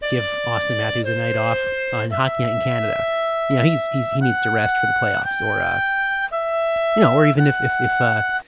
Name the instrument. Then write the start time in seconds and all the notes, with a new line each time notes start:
clarinet
0.01 D5
1.04 C5
2.10 E5
4.21 F#5
5.24 G5
6.30 E5
7.36 F#5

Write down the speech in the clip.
give Auston Matthews a night off on Hockey Night in Canada. You know, he's he's he needs to rest for the playoffs, or, uh, you know, or even if if if uh,